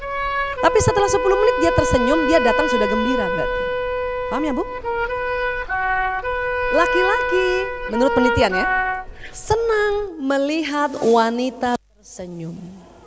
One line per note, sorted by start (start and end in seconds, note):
0.00 0.56 C#5
0.56 4.81 B4
4.83 5.08 A#4
5.08 5.64 B4
5.68 6.23 F#4
6.23 7.92 B4
7.92 8.49 A#4
8.49 9.06 F#4